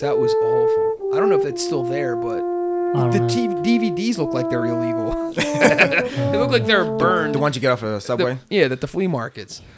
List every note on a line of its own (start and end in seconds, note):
0.00 0.97 A4
0.99 1.48 G4
1.49 4.13 F4
4.13 5.34 E4
5.36 5.82 D4
5.82 5.94 C#4
5.97 6.09 B3
6.09 6.53 C#4
6.53 7.50 A3